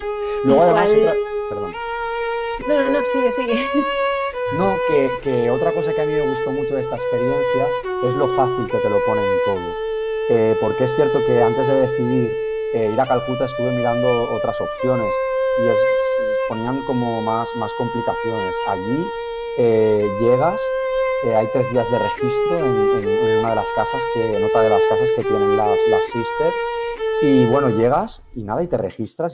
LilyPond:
\new Staff \with { instrumentName = "violin" } { \time 4/4 \tempo 4 = 69 gis'2 ais'4 b'4 | cis''4 b'4 a'2 | b'4 fis'4 b'4 a'4~ | a'2. d''4~ |
d''4 c''2 ais'4~ | ais'2. c''4~ | c''4 ais'8 gis'8 g'8 a'8 ais'4 | a'4 g'8 a'8 ais'4 a'4 | }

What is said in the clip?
Luego además, perdón. No, no, no, sigue, sigue. No, que, que, otra cosa que a mí me gustó mucho de esta experiencia es lo fácil que te lo ponen todo. Eh, porque es cierto que antes de decidir eh, ir a Calcuta estuve mirando otras opciones y ponían como más, más complicaciones. Allí eh, llegas, hay tres días de registro en, una de las casas, que, en otra de las casas que tienen las, las sisters y bueno, llegas y nada, y te registras